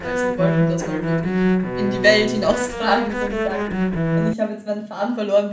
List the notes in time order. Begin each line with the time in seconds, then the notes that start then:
0.03 B3
0.38 E3
0.85 D#3
1.03 E3
1.24 F#3
1.63 B2
2.51 B3
2.70 A#3
3.12 B3
3.30 A3
3.50 G#3
3.72 F#3
3.94 E3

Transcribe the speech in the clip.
weil sie wollten das mal wirklich in die Welt hinaustragen, so gesagt. Und ich habe jetzt meinen Faden verloren.